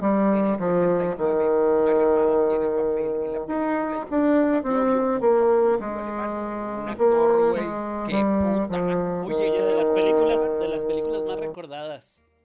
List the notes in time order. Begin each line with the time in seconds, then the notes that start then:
0.00 G3
0.58 F3
1.17 D#3
3.47 D#4
4.10 D4
4.63 C4
5.20 A#3
5.80 G#3
6.98 A#3
7.54 G#3
8.10 G3
8.68 F3
9.26 D#3